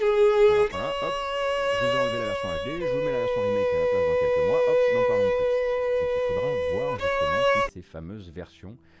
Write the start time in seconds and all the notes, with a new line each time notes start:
0.00 G#4
0.71 C#5
2.80 B4
6.99 C#5